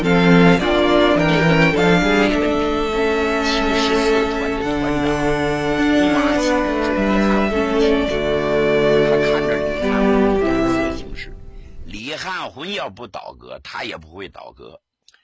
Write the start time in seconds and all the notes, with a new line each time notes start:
0.00 F3 C4 A4 F5
0.59 A#3 D4 F4 D5
1.15 E3 A#4 G5
1.47 C#4
1.71 F3 D4 A4 F5
2.01 G3 G#4
2.29 A3 A4 E5
2.93 C#4
4.61 D3 D4 F#5
5.78 D4
6.06 C#4
6.35 B3 B4
6.66 A3
6.96 G3 E5
7.50 A3 C#4 A4
7.81 D5
8.08 D3 A3 F#4
9.80 G3 B3 G4
10.39 C3 E3 E5